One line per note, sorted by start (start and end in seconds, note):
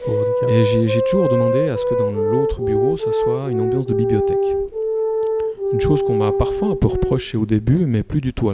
0.00 0.86 B4
0.86 1.71 C5
1.71 2.14 B4
2.14 2.56 A4
2.57 2.99 G4
2.99 3.42 A4
3.42 3.84 F#4
3.84 4.70 G4
4.72 5.57 A4
5.57 6.83 G4
6.83 7.26 F#4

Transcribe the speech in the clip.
et j'ai toujours demandé à ce que dans l'autre bureau, ça soit une ambiance de bibliothèque. Une chose qu'on m'a parfois un peu reproché au début, mais plus du tout à